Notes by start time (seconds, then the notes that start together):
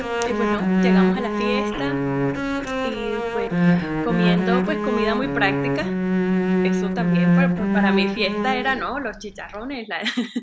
0.00 A#3
0.29 G#3
0.59 F#3
1.15 G#3
1.77 C#3
2.35 C#4
2.64 C4
2.93 A#3
3.50 F3
3.80 D#3
4.09 F3
4.38 F#3
4.64 G#3
5.22 C#3
5.80 F#3
6.97 F3
7.59 G3
8.14 G#3